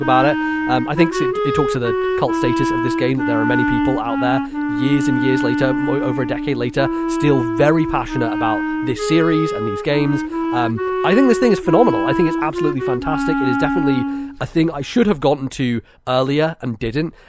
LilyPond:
\new Staff \with { instrumentName = "clarinet" } { \time 4/4 \tempo 4 = 134 dis'2 e'8 fis'8 gis'4 | fis'4 e'2 d'4~ | d'4 cis'4 d'2~ | d'2. e'4~ |
e'2 dis'2 | gis'2 dis'4 e'4 | fis'2 e'2 | f'8 fis'8 cis'2. | }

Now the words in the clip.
about it. Um, I think it, it talks to the cult status of this game that there are many people out there, years and years later, over a decade later, still very passionate about this series and these games. Um, I think this thing is phenomenal. I think it's absolutely fantastic. It is definitely a thing I should have gotten to earlier and didn't.